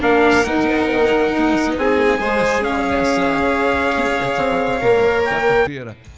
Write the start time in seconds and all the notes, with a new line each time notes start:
0.00 A#3 D4 A#4 F5
0.43 D#4 F#5
0.91 D#3
1.30 D#4
1.77 C4 G#4 G#5
2.17 G#3 G#4 C5
2.60 C#4 C#5 F5
4.37 C4
4.80 A#3 A#4
5.25 G5